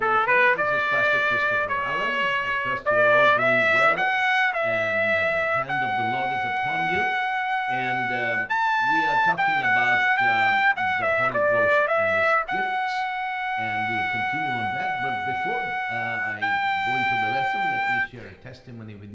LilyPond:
\new Staff \with { instrumentName = "trumpet" } { \time 4/4 \tempo 4 = 106 a'8 b'8 d''2 cis''4~ | cis''4 d''4 e''4 fis''4 | e''2 fis''2~ | fis''2. a''4~ |
a''8 g''8 fis''4 g''4 fis''8 e''8 | d''4 e''4 fis''2~ | fis''1~ | fis''4 g''2. | }